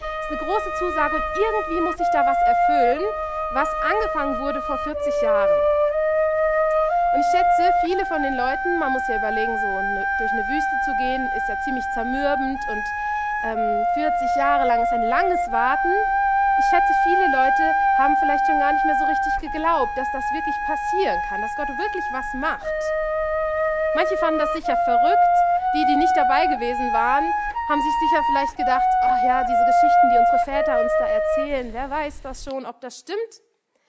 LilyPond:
\new Staff \with { instrumentName = "flute" } { \time 4/4 \tempo 4 = 61 dis''2 f''4 dis''4~ | dis''4 d''4 dis''4 f''4 | g''1~ | g''8. gis''4 f''2 g''16~ |
g''2.~ g''8. gis''16~ | gis''2. dis''4~ | dis''4 f''4 fis''4 gis''4 | ais''4 fis''4 f''4 dis''4 | }